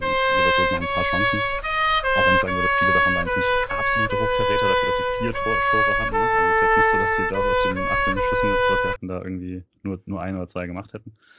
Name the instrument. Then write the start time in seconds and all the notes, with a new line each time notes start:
oboe
0.01 C5
0.80 C#5
1.62 D#5
2.03 C5
2.46 C#5
3.25 B4
3.68 C#5
4.09 B4
5.33 C#5
6.12 A4
7.33 B4
7.75 C#5
8.15 B4